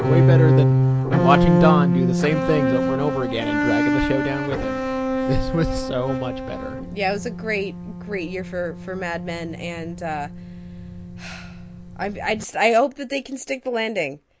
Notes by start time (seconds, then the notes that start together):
0.00 C3
1.13 F3
2.26 C4
3.39 D4
4.54 C4
6.79 F3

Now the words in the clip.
Way better than watching Don do the same things over and over again and dragging the show down with him. This was so much better. Yeah, it was a great, great year for for Mad Men, and uh, I, I just I hope that they can stick the landing.